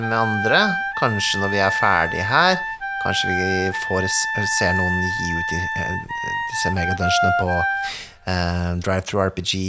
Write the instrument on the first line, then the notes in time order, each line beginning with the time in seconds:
clarinet
0.00 G5
0.92 A5
2.79 G5
3.72 A5
6.07 A#5
6.51 A5
6.75 G5
6.98 F5
7.45 G5